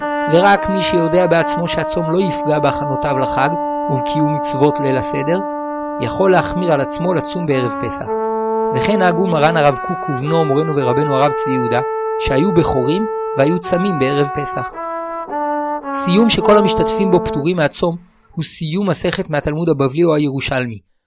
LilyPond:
\new Staff \with { instrumentName = "trombone" } { \time 4/4 \tempo 4 = 110 d'4 dis'4. d'8 dis'4 | d'1~ | d'1~ | d'4.~ d'16 cis'4 a4~ a16~ |
a4.~ a16 fis'4 g'4 a'16~ | a'1~ | a'4 fis'2 e'4 | d'4 cis'4 a2 | }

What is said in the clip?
ורק מי שיודע בעצמו שהצום לא יפגע בהכנותיו לחג ובקיום מצוות ליל הסדר, יכול להחמיר על עצמו לצום בערב פסח. וכן נהגו מרן הרב קוק ובנו מורנו ורבנו הרב צבי יהודה, שהיו בכורים והיו צמים בערב פסח. סיום שכל המשתתפים בו פטורים מהצום, הוא סיום מסכת מהתלמוד הבבלי או הירושלמי,